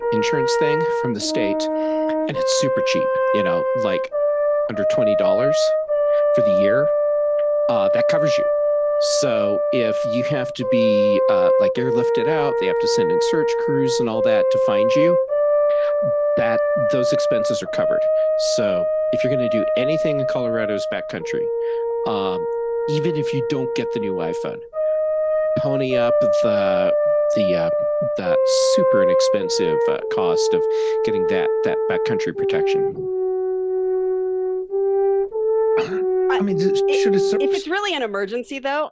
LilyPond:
\new Staff \with { instrumentName = "horn" } { \time 4/4 \tempo 4 = 51 ais'4 dis'4 c''4. d''8 | dis''4 d''2.~ | d''4 c''4 ais'2 | c''4 d''2 dis''4~ |
dis''2 ais'2~ | ais'4 dis''4 d''2 | c''4 ais'8 a'2 g'8 | fis'4. g'8 a'8 fis'8 g'4 | }